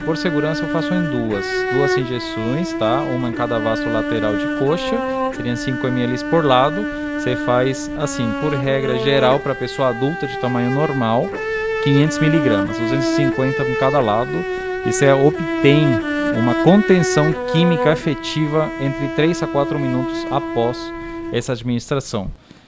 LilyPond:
\new Staff \with { instrumentName = "cello" } { \time 4/4 \tempo 4 = 90 d'2 fis'4 e'4~ | e'4 d'2 c'4 | d'1 | cis'4 a4 g'2~ |
g'4 a'4 d'4 e'4 | a'4 fis'2 e'4 | d'8 e'8 fis'4 b4 e'4~ | e'1 | }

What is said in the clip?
Por segurança, eu faço em duas. Duas injeções, tá? Uma em cada vasto lateral de coxa, seriam 5 ml por lado. Você faz assim, por regra geral, para pessoa adulta de tamanho normal, 500 miligramas, 250 em cada lado. E você obtém uma contenção química efetiva entre 3 a 4 minutos após essa administração.